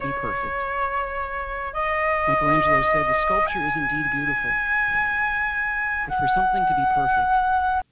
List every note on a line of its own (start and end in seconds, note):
0.00 1.73 C#5
1.73 3.46 D#5
3.46 6.07 G#5
6.08 7.81 F#5